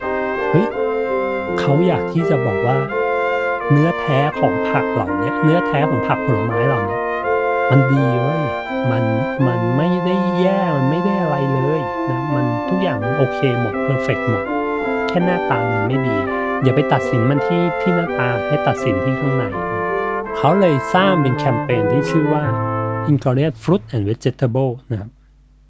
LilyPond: <<
  \new Staff \with { instrumentName = "trumpet" } { \time 4/4 \tempo 4 = 83 c''4 f''2 e''4 | f''4 d''4 c''4 ais'4 | c''4 d''8 dis''8 f''4 g''4~ | g''4 a''2.~ |
a''2 g''4 e''4 | f''4 g''8 f''8 e''8 d''8 e''4 | f''4 g''4 e''4 d''4 | c''2 b'4 a'4 | }
  \new Staff \with { instrumentName = "horn" } { \time 4/4 g'4 c''4 a'4 ais'4 | c''4 ais'4 a'4 ais'4~ | ais'8 a'8 ais'4 c''4 d''4 | c''1~ |
c''4 d''2 c''8 b'8 | a'4 g'2 c''4~ | c''4 d''4 c''8 b'8 a'4~ | a'2 gis'4 e'4 | }
  \new Staff \with { instrumentName = "trombone" } { \time 4/4 dis'8 d'8 c'2 g'4 | f'2 dis'4 f'4 | dis'4 f'2. | e'4 f'2.~ |
f'2 g'2 | f'8 e'8 d'4 e'8 f'8 g'4 | a'4 g'2 f'4 | e'4 f'8 d'8 b8 c'16 d'16 c'4 | }
  \new Staff \with { instrumentName = "tuba" } { \time 4/4 c'8 ais8 a8 g8 f4 g4 | a4 ais4 c'4 d'4 | c'4 ais4 a4 ais4 | c'4 f2. |
f'8 e'8 d'8 c'8 b4 c'4 | d'8 c'8 b4 c'4. b8 | a4 b4 c'4 f8 g8 | a4 d4 e4 a,4 | }
>>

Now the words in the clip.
เฮ้ยเขาอยากที่จะบอกว่าเนื้อแท้ของผักเหล่านี้เนื้อแท้ของผักผลไม้เหล่านี้มันดีเว้ยมันมันไม่ได้แย่ มันไม่ได้อะไรเลยนะ มันทุกอย่างมันโอเคหมดเพอร์เฟกหมดแค่หน้าตามันไม่ดีอย่าไปตัดสินมันที่ที่หน้าตาให้ตัดสินที่ข้างในนะเขาเลยสร้างเป็นแคมเปญที่ชื่อว่า Ingredient Fruit and Vegetable นะครับ